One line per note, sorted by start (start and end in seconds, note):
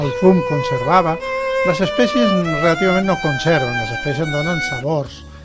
0.01 1.20 B4
1.20 1.80 C5
1.82 2.43 D5
2.44 2.74 E5
2.74 3.03 F5
3.03 4.22 G5
4.22 4.82 F#5